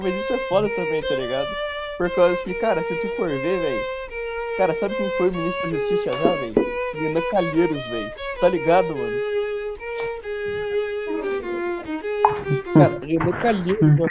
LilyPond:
\new Staff \with { instrumentName = "violin" } { \time 4/4 \tempo 4 = 147 c''4. ais'4 c''8 d''4~ | d''4 c''4 ais'2 | c''2 ais'2 | c''4 cis''4 gis'4 cis''4 |
b'4 ais'8 b'8 cis''8 ais'8 dis''4 | cis''8 b'8 ais'4 gis'2 | ais'4 gis'2~ gis'8 g'8 | f'4 dis'8 gis'4 g'8 f'4 | }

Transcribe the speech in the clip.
mas isso é foda também, tá ligado? Por causa que, cara, se tu for ver, velho. Cara, sabe quem foi o ministro da Justiça já, velho? Renan Calheiros, velho. Tu tá ligado, mano? Cara, Renan Calheiros já